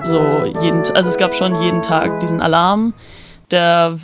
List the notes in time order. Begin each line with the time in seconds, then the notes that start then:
0.00 E3 B3 G4 E5
0.51 F#3 A3 F#4 D5
0.99 G#3 B3 E4 B4
1.47 A3 C#5
1.95 E3 G#3 B4